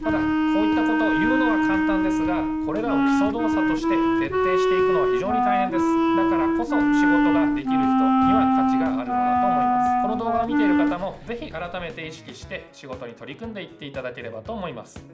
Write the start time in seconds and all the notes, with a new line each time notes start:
0.00 D#4
2.84 C#4
3.34 D#4
3.79 E4
4.29 F#4
5.23 B3
5.69 E4
6.66 D4
7.62 C4
9.03 B3
10.21 A#3
10.48 D4